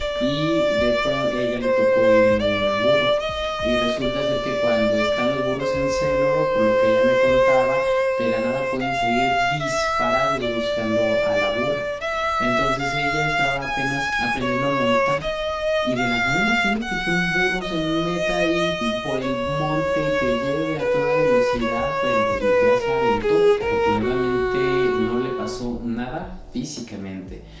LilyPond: \new Staff \with { instrumentName = "violin" } { \time 4/4 \tempo 4 = 75 d''2 c''4 d''4 | dis''4 d''2 c''4~ | c''2. f''4 | e''4 d''2 e''4 |
f''4 gis''4 cis''4 dis''4 | f''4 fis''4 dis''2 | cis''2 b'4 cis''4 | b'8 ais'8 gis'8 ais'8 fis'2 | }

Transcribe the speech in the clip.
y de pronto ella le tocó ir en un burro. Y resulta ser que cuando están los burros en celo, por lo que ella me contaba, de la nada pueden salir disparados buscando a la burra. Entonces ella estaba apenas aprendiendo a montar y de la nada imagínate que un burro se meta ahí por el monte y te lleve a toda velocidad. Bueno, pues mi tía se aventó. Afortunadamente no le pasó nada físicamente,